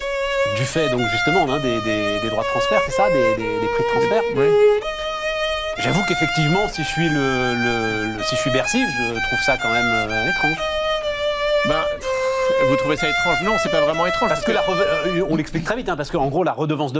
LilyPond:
\new Staff \with { instrumentName = "violin" } { \time 4/4 \tempo 4 = 125 cis''4. dis''8 f''4 dis''4~ | dis''4 cis''4 c''4 ais'4~ | ais'4 gis'4 dis''2 | f''2 g''2~ |
g''4 dis''4 gis''4 g''4 | f''4 g''4 dis''4 d''4~ | d''4 c''2 f''4 | e''8 d''8 e''4 d''2 | }